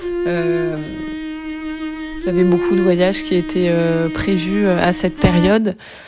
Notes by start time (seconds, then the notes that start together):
0.00 F4
0.76 D#4
2.21 F4
2.95 D#4
5.18 D4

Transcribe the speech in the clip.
J'avais beaucoup de voyages qui étaient prévus à cette période